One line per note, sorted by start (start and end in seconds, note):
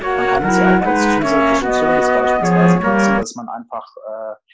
0.00 0.41 A#3
0.00 0.40 F#4
0.00 0.41 C#5
0.00 1.20 F#5
0.42 0.82 F#3
0.42 0.82 E4
0.42 0.82 A#4
0.82 1.22 G#3
0.82 1.22 D#4
0.82 1.22 B4
1.20 1.60 A#3
1.20 1.61 C#4
1.20 1.61 C#5
1.20 1.60 E5
1.60 2.40 B3
1.60 2.81 B3
1.60 2.41 F#4
1.60 2.43 D#5
2.41 2.81 F3
2.41 2.82 G#4
2.41 3.23 C#5
2.82 3.22 G3
2.82 3.22 A#3
2.82 3.23 A#4